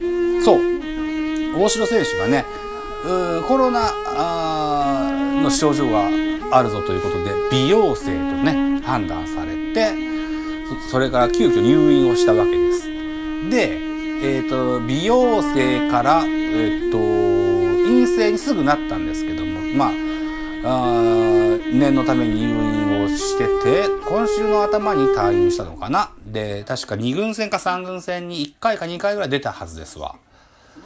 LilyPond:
\new Staff \with { instrumentName = "viola" } { \time 4/4 \tempo 4 = 75 f'4 dis'4 ais'4 gis'4~ | gis'2 cis'4 dis'4 | gis'2 cis'4 dis'4~ | dis'2 f'2 |
dis'2. d'4 | dis'4 f'2 dis'4~ | dis'2 f'4 dis'4 | d'4 g'4 gis'4 g'8 f'8 | }